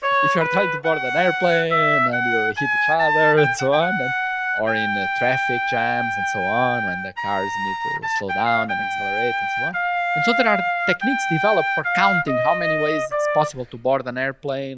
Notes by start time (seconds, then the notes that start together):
0.02 C#5
0.39 B4
0.83 F#5
1.69 E5
2.12 F#5
2.55 G#5
2.98 A5
3.36 G5
3.58 F#5
3.71 G5
3.81 F#5
4.65 G5
7.15 A#5
8.02 A5
8.28 G5
8.45 F5
8.68 G5
9.73 F5
11.00 G5
11.84 F5
12.26 D#5
13.10 D5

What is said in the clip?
if you're trying to board an airplane and you hit each other and so on, and or in uh, traffic jams and so on, when the cars need to slow down and mm-hmm. accelerate and so on. And so there are techniques developed for counting how many ways it's possible to board an airplane